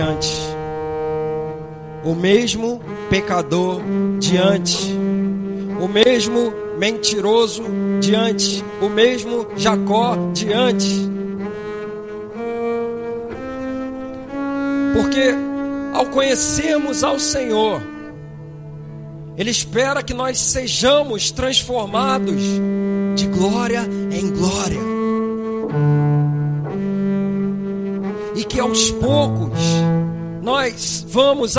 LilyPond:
\new Staff \with { instrumentName = "double bass" } { \time 4/4 \tempo 4 = 63 dis2. gis4 | g8 f8 g4 gis2 | g4 gis4 g8 f8 g4 | gis4 ais4 c'4 cis'4~ |
cis'4 d'2 d4~ | d2. g4~ | g2 a4 d4 | g4. gis8 a8 a,8 e4 | }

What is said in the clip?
antes, o mesmo pecador de antes, o mesmo mentiroso diante, o mesmo Jacó diante. Porque ao conhecermos ao Senhor, Ele espera que nós sejamos transformados de glória em glória. E que aos poucos nós vamos